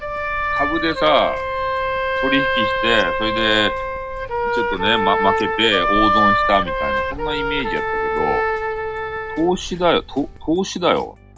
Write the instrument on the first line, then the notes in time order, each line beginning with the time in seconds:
oboe
0.00 D5
0.95 C5
4.29 A#4
4.78 A4
5.71 D5
6.65 C5
7.17 A#4
7.63 A4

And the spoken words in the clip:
株でさ、取引して、それで、ちょっとね、ま、負けて大損したみたいな、そんなイメージやったけど、投資だよ、と、投資だよ。